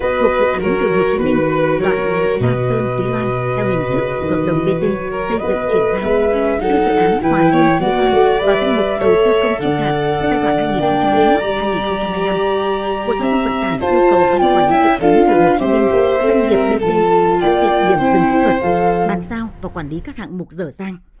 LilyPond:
<<
  \new Staff \with { instrumentName = "flute" } { \time 4/4 \tempo 4 = 100 dis''4 cis''4 b'4 cis''4 | dis''1 | cis''4 dis''4 e''4 fis''4 | g''4 fis''4 e''2 |
fis''2 g''4 ais''4~ | ais''2. a''4 | g''4 f''4 e''2 | a''4 g''2 f''4 | }
  \new Staff \with { instrumentName = "violin" } { \time 4/4 b'4 ais'4 b'4 ais'4 | b'1~ | b'8 ais'8 b'2 a'4 | b'8 cis''8 d''2 cis''4 |
d''1~ | d''2 e''4 c''4 | d''8 e''8 a'8 b'8 c''4. ais'8 | a'4 d''4 c''2 | }
  \new Staff \with { instrumentName = "viola" } { \time 4/4 fis'1~ | fis'1~ | fis'2 b8 cis'8 dis'4 | e'4 fis'4 b'4 a'4~ |
a'2 d'4 g'4~ | g'2. f'4~ | f'8 e'8 f'4 g'4 c'4 | f'2 e'4 a'4 | }
  \new Staff \with { instrumentName = "tuba" } { \time 4/4 b4 fis4 dis4 fis4 | b,2~ b,8 cis8 dis8 e8 | fis4 b8 a8 gis4 fis4 | e4 b8 a8 g4 a4 |
d4 d'4 ais8 a8 g4~ | g2 c'4 f'4 | b8 cis'8 d'4 c'8 ais8 a8 g8 | f4 ais4 c'4 f4 | }
>>